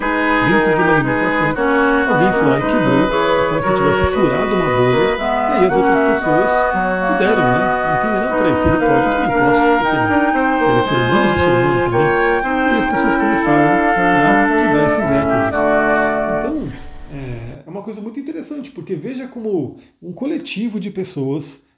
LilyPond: <<
  \new Staff \with { instrumentName = "flute" } { \time 4/4 \tempo 4 = 116 b'4 ais'4 b'4 cis''4 | dis''2 cis''2 | dis''2 e''4 fis''8 e''8 | dis''4 cis''4 dis''2~ |
dis''4 f''2 g''4~ | g''4 gis''2 g''4~ | g''2 f''2 | e''8 d''8 e''4 d''2 | }
  \new Staff \with { instrumentName = "oboe" } { \time 4/4 gis'4. g'8 gis'4 fis'4~ | fis'4 b'2 ais'4 | b'2. fis'4~ | fis'1~ |
fis'4 b'4 ais'2 | c''2. cis''4 | c''4 ais'8 a'2~ a'8~ | a'4. g'8 fis'2 | }
  \new Staff \with { instrumentName = "clarinet" } { \time 4/4 dis'2. cis'4 | b8 cis'8 dis'4 gis'4 fis'4~ | fis'2 b4 cis'4 | b4. ais8 b2 |
dis'2 d'4 dis'4~ | dis'4 f'2. | dis'4 e'2 d'4~ | d'4 cis'4 a2 | }
  \new Staff \with { instrumentName = "bassoon" } { \time 4/4 gis4 dis4 gis4 ais4 | b8 ais8 gis8 fis8 e4 fis4 | b,4 b8 ais8 gis4 ais4 | b4 fis4 b,2 |
b4 ais8 gis8 ais4 dis'8 d'8 | c'8 ais8 gis8 g8 f4 ais4 | c'4 cis'4 d'4 f8 g8 | a4 a,4 d2 | }
>>